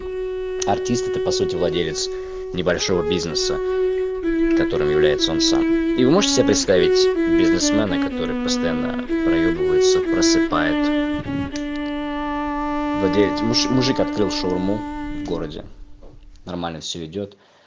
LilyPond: \new Staff \with { instrumentName = "viola" } { \time 4/4 \tempo 4 = 124 fis'1~ | fis'4.~ fis'16 gis'4 fis'4~ fis'16~ | fis'8. e'4 fis'4 e'4~ e'16~ | e'8. cis'4 fis'4 e'4 d'16~ |
d'16 cis'8 b2 e'4 fis'16~ | fis'8. e'4 d'4. cis'8 d'16~ | d'1~ | d'1 | }